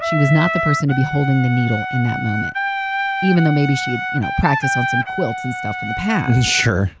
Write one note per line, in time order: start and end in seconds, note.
0.00 0.83 E5
0.88 2.54 F#5
2.54 3.37 G5
3.37 4.20 F#5
4.22 4.42 G5
4.43 4.62 A5
4.62 5.03 G5
5.06 6.72 F#5